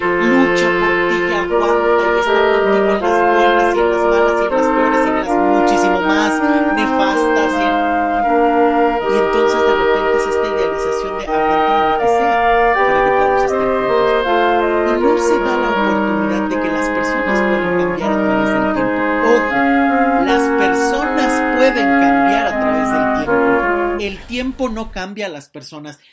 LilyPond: <<
  \new Staff \with { instrumentName = "flute" } { \time 4/4 \tempo 4 = 80 c''2 d''4 dis''4 | f''4 d''4 c''8. dis''16 f''4 | g''2 f''2 | dis''2. g''4 |
f''4 g''4 dis''4 f''8 dis''8 | cis''2 c''4. cis''8 | dis''4 c''4 f''4 fis''4~ | fis''4 f''4 dis''4 cis''4 | }
  \new Staff \with { instrumentName = "oboe" } { \time 4/4 a'2 ais'2 | c''4 ais'4 a'4 ais'4~ | ais'4 c''2 ais'4~ | ais'2. dis''4 |
d''2 c''2 | ais'2 gis'2 | ais'4 gis'2 fis'4 | gis'2~ gis'8 fis'8 f'4 | }
  \new Staff \with { instrumentName = "clarinet" } { \time 4/4 f'2. g'4 | f'2 dis'4 f'4 | dis'2. d'4 | g'2. ais'4~ |
ais'4 g'2 f'4~ | f'4 dis'2 f'4 | dis'2 cis'2 | dis'4 cis'4 c'4 cis'8 f'8 | }
  \new Staff \with { instrumentName = "bassoon" } { \time 4/4 f2 ais4 a8 g8 | a4 ais4 c'4 d'4 | dis'8 d'8 c'8 ais8 gis4 ais4 | dis2. dis'4 |
ais4 b4 c'8 ais8 a4 | ais8 gis8 g4 gis4 g8 f8 | g4 gis4 cis'8 c'8 ais4 | c'4 cis'4 gis4 ais8 gis8 | }
>>